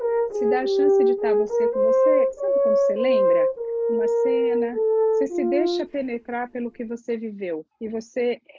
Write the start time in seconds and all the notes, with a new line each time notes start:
0.00 A#4
0.30 G#4
0.60 G4
1.17 G#4
1.49 A#4
1.72 C5
2.37 C#5
2.95 C5
3.56 A#4
4.73 A4
5.29 F4